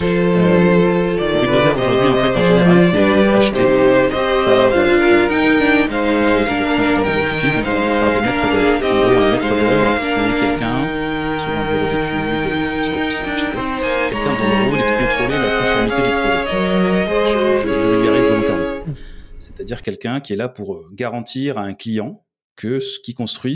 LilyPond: <<
  \new Staff \with { instrumentName = "violin" } { \time 4/4 \tempo 4 = 102 c''2 d''4 dis''4 | d''2 c''4 dis''4 | f''4 g''4 f''2 | g''4 f''2 dis''4 |
f''2 g''2~ | g''2.~ g''8 gis''8 | ais''4 gis''4 fis''4 f''4 | dis''2 cis''2 | }
  \new Staff \with { instrumentName = "violin" } { \time 4/4 a'2~ a'8 b'8 c''4~ | c''4 b'4 g'4 c''4~ | c''8 ais'4. c''4 ais'4~ | ais'4 c''4 ais'8 gis'8 g'4 |
c''4 ais'2.~ | ais'2. c''4 | cis''4 c''8. cis''16 dis''4 cis''4~ | cis''4 c''4 gis'2 | }
  \new Staff \with { instrumentName = "viola" } { \time 4/4 f'2. g'4 | gis'8 f'8 d'8 g'8 dis'4 g'4 | f'4 dis'8 d'8 dis'4 d'4 | dis'2 d'4 dis'4~ |
dis'4 d'4 dis'2~ | dis'1~ | dis'2 gis'2 | ais'4 gis'8 fis'8 e'2 | }
  \new Staff \with { instrumentName = "cello" } { \time 4/4 f2 dis8 d8 c4 | f4 g4 c4 c'4 | d'4 dis'4 gis4 ais4 | dis4 gis4 ais4 c'8 ais8 |
gis4 ais4 dis2~ | dis2 dis'8 d'8 c'8 ais8 | gis8 g8 gis8 ais8 c'4 cis'4 | fis4 gis4 cis'2 | }
>>